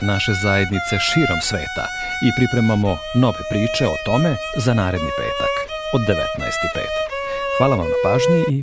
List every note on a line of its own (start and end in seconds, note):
0.00 0.71 F#5
0.73 1.43 F5
1.43 2.84 F#5
2.85 4.95 D#5
4.95 5.66 C#5
5.68 6.38 D#5
6.39 6.73 E5
6.73 7.08 D#5
7.09 7.79 C#5
7.81 8.50 B4